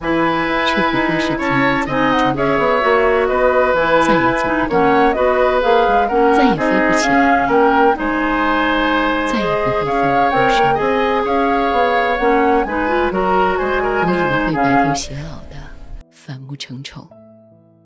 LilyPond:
<<
  \new Staff \with { instrumentName = "flute" } { \time 4/4 \tempo 4 = 128 gis''2. a''4 | gis''8 fis''8 e''2 dis''4 | gis''2 fis''4 dis''4 | f''4 fis''4 dis''4 f''4 |
g''4 gis''2. | dis''4 f''4 g''4 gis''4 | f''2 fis''4 gis''4 | ais''4 gis''2 f''4 | }
  \new Staff \with { instrumentName = "oboe" } { \time 4/4 b'2. cis''4 | dis''4 cis''2 b'4~ | b'2 cis''4 b'4~ | b'4 ais'4 gis'2 |
ais'4 c''2.~ | c''4 cis''2 dis''4 | cis''2. b'4 | ais'4 c''8 ais'8 c''4 gis'4 | }
  \new Staff \with { instrumentName = "clarinet" } { \time 4/4 e'1 | dis'4 gis'4 fis'2 | e'4. dis'8 cis'4 fis'4 | gis'4 cis'4 dis'4 cis'4~ |
cis'4 dis'2. | gis'2 ais'4 gis'4~ | gis'2 cis'4 dis'8 f'8 | fis'2 f'8 dis'8 cis'4 | }
  \new Staff \with { instrumentName = "bassoon" } { \time 4/4 e4 e'4 dis'4 cis'4 | c'4 cis'8 b8 ais4 b4 | e4 e'4 ais4 b4 | ais8 gis8 ais4 c'4 cis'4 |
ais4 gis2.~ | gis4 cis'4 c'8 ais8 c'4 | cis'4 b4 ais4 gis4 | fis4 gis2 cis4 | }
>>